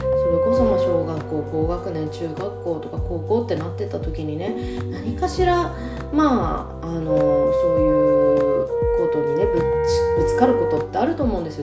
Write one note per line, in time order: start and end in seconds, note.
0.00 1.07 C5
1.07 7.06 A#4
7.06 8.68 C5
8.68 10.86 A#4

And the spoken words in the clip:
それこそまあ小学校高学年中学校とか高校ってなってた時にね何かしらまああのそういうことにねぶつかることってあると思うんですよ。